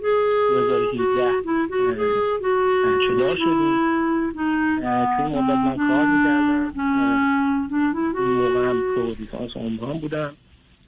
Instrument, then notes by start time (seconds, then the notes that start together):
clarinet
0.00 G#4
0.95 F#4
1.43 E4
1.68 F#4
1.94 G#4
2.40 F#4
3.36 E4
4.33 D#4
4.81 B3
5.31 C4
5.75 D4
6.74 C#4
7.69 D4
7.93 E4
8.13 F#4